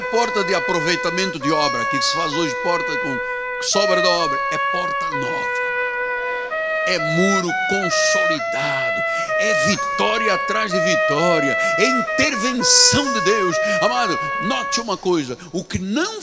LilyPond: \new Staff \with { instrumentName = "trumpet" } { \time 4/4 \tempo 4 = 129 b'2. cis''4~ | cis''4 b'2. | dis''4 cis''2 b'4~ | b'2 dis''4 e''4 |
fis''8. e''16 dis''4 e''2 | dis''4 cis''2 dis''4 | e''2 dis''8 cis''8 b'4 | cis''4 dis''4 cis''2 | }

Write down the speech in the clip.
porta de aproveitamento de obra, que se faz hoje porta com sobra da obra, é porta nova. É muro consolidado, é vitória atrás de vitória, é intervenção de Deus. Amado, note uma coisa: o que não